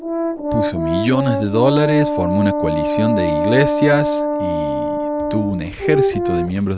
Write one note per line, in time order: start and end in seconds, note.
0.00 0.36 E4
0.37 0.72 D4
0.72 1.07 E4
1.07 1.44 C#4
1.44 5.78 D4
5.79 6.12 G4
6.12 6.48 F4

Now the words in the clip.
puso millones de dólares, formó una coalición de iglesias y tuvo un ejército de miembros